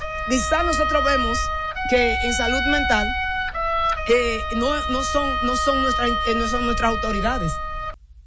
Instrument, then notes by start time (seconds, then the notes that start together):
oboe
0.00 D#5
1.74 F#5
3.53 E5
3.95 D#5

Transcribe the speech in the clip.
quizás nosotros vemos que en salud mental eh, no, no son, no son nuestras, eh, no son nuestras autoridades.